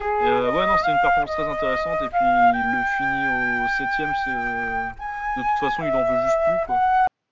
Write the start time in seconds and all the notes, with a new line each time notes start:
0.00 G#4
0.43 D#5
0.82 F5
1.25 D#5
2.12 F5
2.52 G5
4.99 G#5
5.81 E5
6.66 F#5